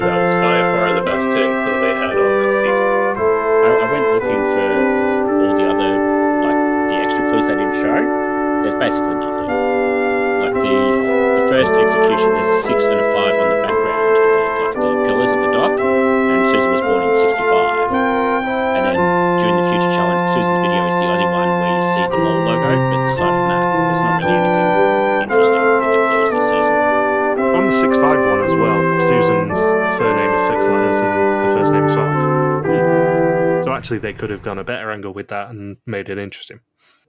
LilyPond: <<
  \new Staff \with { instrumentName = "trumpet" } { \time 4/4 \tempo 4 = 57 f''4 e''4 d''4 c''4 | b'4 a'2.~ | a'4 f''4 e''4 d''8 c''8 | e''4 c''4 d''4 e''4 |
f''4 g''4 a''2~ | a''4 ais''4 a''4 g''4 | f''8 e''8 d''4 e''8 d''8 c''4 | d''8 c''8 b'4 a'4 g'4 | }
  \new Staff \with { instrumentName = "horn" } { \time 4/4 c''2 b'4 a'4 | g'2 fis'2~ | fis'4 g'2 a'4 | b'4 a'4 g'2 |
a'4 ais'8 c''2~ c''8~ | c''2. b'4 | a'4. g'2~ g'8 | a'4. g'4 fis'8 e'4 | }
  \new Staff \with { instrumentName = "trombone" } { \time 4/4 a'4 g'4. f'8 e'4 | d'1~ | d'2 c'8 b8 a4 | e'2 d'4 c'4~ |
c'8 f'4 e'8 f'2~ | f'4 g'4 f'4 d'4 | c'4 d'4 c'4. b8 | a8 d'2 c'8 b4 | }
  \new Staff \with { instrumentName = "tuba" } { \time 4/4 f4 c'4 g4 a4 | b8 c'8 d'2.~ | d'4 b4 c'4 fis4 | gis4 a4 b4 c'4 |
a4 c'4 f2~ | f4 e8 c8 f8 e8 f8 g8 | a4 b4 c'4 e4 | fis4 g4 d4 e4 | }
>>